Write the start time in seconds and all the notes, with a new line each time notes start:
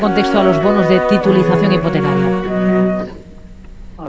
0.00 A#3 C#4 F#4 F#5
0.33 E5
0.62 B3 D#5
1.21 E3 G#4 C#5
1.82 F#3 A#3 F#4
2.46 B2 F#3 D#5